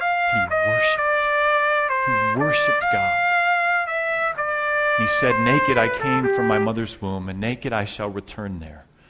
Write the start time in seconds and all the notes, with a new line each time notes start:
0.00 F5
0.50 D#5
0.97 D5
1.89 C5
2.40 D5
2.81 F5
3.86 E5
4.37 D5
5.29 C5
5.75 B4
5.99 A4
6.23 G4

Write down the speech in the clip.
and he worshiped. He worshiped God. He said, Naked I came from my mother's womb, and naked I shall return there.